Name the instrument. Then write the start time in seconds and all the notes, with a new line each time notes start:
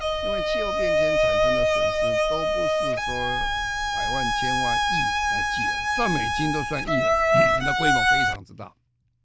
violin
0.00 D#5
2.97 G#5
6.87 E5
7.60 F#5